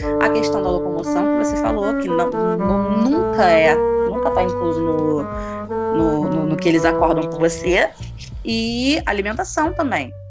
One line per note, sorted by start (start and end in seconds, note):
0.00 1.03 D3
1.03 1.79 D4
1.79 2.05 C#4
2.07 2.31 B3
2.31 2.57 A3
2.57 3.09 G3
3.10 3.61 A3
3.61 4.11 A#3
4.11 5.15 B3
5.16 5.68 G#3
5.68 6.19 A3
6.19 6.71 F#3
6.73 7.76 E3